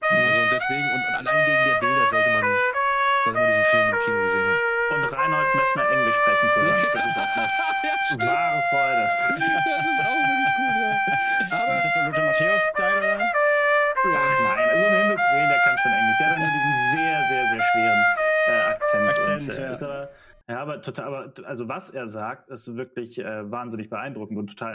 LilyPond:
\new Staff \with { instrumentName = "trumpet" } { \time 4/4 \tempo 4 = 99 dis''4 fis''4 dis''4 cis''8 dis''8 | b'8 cis''4 dis''4 ais'4.~ | ais'8 c''4 d''2 g''8~ | g''4. f''2 g''8~ |
g''2. f''4 | dis''4 d''8 dis''16 f''16 d''4 c''4 | dis''4 f''4 g''4 gis''4 | g''4 f''4 dis''4 d''4 | }